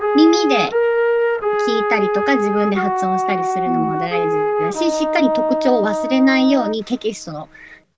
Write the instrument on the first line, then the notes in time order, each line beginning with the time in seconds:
trombone
0.00 G#4
0.71 A#4
1.41 G#4
2.75 F#4
4.10 G#4
4.74 D#4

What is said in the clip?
耳で聞いたりとか自分で発音したりするのも大事だし、しっかり特徴を忘れないようにテキストの